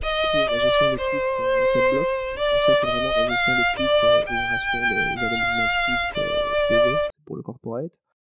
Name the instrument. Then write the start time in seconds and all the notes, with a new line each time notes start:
violin
0.02 D#5
0.48 D5
0.97 C5
2.36 D5
2.83 D#5
3.28 F5
3.76 D5
4.26 G5
5.16 F5
6.14 D5